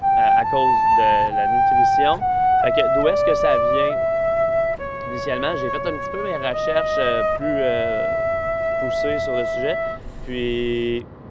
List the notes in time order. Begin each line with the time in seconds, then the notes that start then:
0.00 G5
0.42 A5
1.30 G5
2.19 F#5
2.62 E5
3.03 D5
3.89 E5
4.78 C#5
6.51 D#5
7.40 E5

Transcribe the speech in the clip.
à cause de la nutrition. Fait que d'où est-ce que ça vient? Initialement, j'ai fait un petit peu mes recherches euh, plus poussées sur le sujet. Puis,